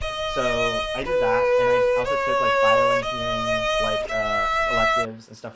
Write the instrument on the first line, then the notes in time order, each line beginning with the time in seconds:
violin
0.00 D#5
1.04 B4
2.04 C#5
3.02 D#5
4.09 E5